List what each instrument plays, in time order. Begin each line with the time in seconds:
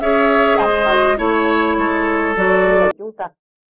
0.00 bassoon C#4, clarinet G#4, oboe C#5, flute E5
0.58 bassoon G#3, oboe C5, flute D#5
0.86 clarinet F#4
1.16 bassoon A3, clarinet E4, oboe C#5, flute C#5
1.77 bassoon G#3, oboe A4
2.35 bassoon F#3, clarinet F#4, flute D5